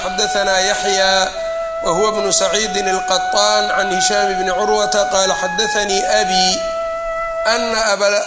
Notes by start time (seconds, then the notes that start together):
0.00 F#5
1.32 E5
2.61 F#5
5.21 G#5
5.88 F#5
6.50 E5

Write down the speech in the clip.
xadaanaa yaxya wahuwa bnu saciidin alqaطaan can hishaam bni curwata qala xadaanii abi ana